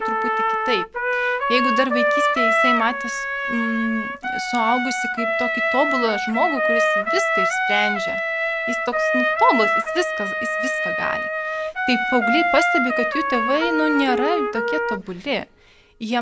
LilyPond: \new Staff \with { instrumentName = "trumpet" } { \time 4/4 \tempo 4 = 128 a'2 b'4 cis''4 | d''4 e''4 cis''2~ | cis''4 fis''2 e''4~ | e''4 fis''8 e''8 dis''4 e''4 |
fis''4 e''2 dis''4 | e''4 dis''2.~ | dis''4 fis''4 f''4. dis''8 | cis''4 ais'4 gis'4 ais'4 | }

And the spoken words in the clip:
truputį kitaip. Jeigu dar vaikystėje jisai matęs mm, suaugusi kaip tokį tobulą žmogų, kuris viską išsprendžia. Jis toks, nu, tobulas, jis, viskas, jis viską gali. Tai paaugliai pastebi, kad jų tėvai, nu, nėra tokie tobuli. Jie